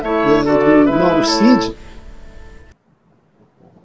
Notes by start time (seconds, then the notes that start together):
0.00 A3 E4 C#5 E5
0.44 D3 F#4 A4 D5
0.85 G#3 E4 B4 E5
1.26 A3 A4 C#5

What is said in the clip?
uh, do Mauro Cid.